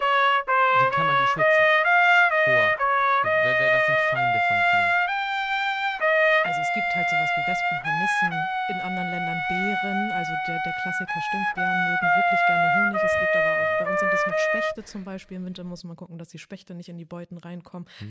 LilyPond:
\new Staff \with { instrumentName = "trumpet" } { \time 4/4 \tempo 4 = 130 cis''4 c''4 cis''4 dis''4 | f''4 dis''4 cis''4 dis''4~ | dis''4 f''2 g''4~ | g''4 dis''4 f''2~ |
f''4 gis''4 fis''2~ | fis''1 | gis''4 fis''4 f''2 | dis''2 d''4 dis''4 | }